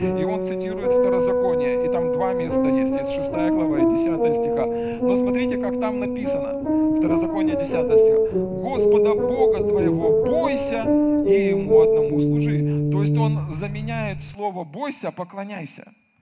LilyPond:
\new Staff \with { instrumentName = "tuba" } { \time 4/4 \tempo 4 = 144 fis2 b2~ | b2 c'4 cis'4 | dis'4 e'4 ais2 | b2. cis'4 |
dis'4 e'8 dis'8 cis'8 b8 a4 | fis4 gis4 b8 a8 gis8 e8 | a8 b8 cis'4 d'4 g4 | a4 d2. | }